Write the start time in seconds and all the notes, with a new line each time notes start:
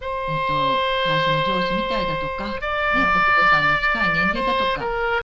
0.01 C5
2.61 D5
4.34 C5
4.80 A#4